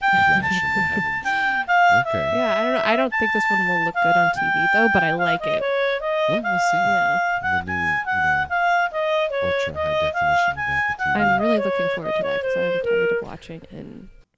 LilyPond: \new Staff \with { instrumentName = "clarinet" } { \time 4/4 \tempo 4 = 145 g''4 a''2 g''4 | f''4 e''2~ e''8 a''8~ | a''4. f''4 g''4.~ | g''8 f''8 dis''8 cis''4 dis''4 f''8~ |
f''2 fis''8 gis''4 fis''8~ | fis''8 f''4 dis''4 cis''4 dis''8~ | dis''8 f''4 gis''4 fis''8 f''8 dis''8 | cis''4 dis''8 cis''8 c''4 ais'4 | }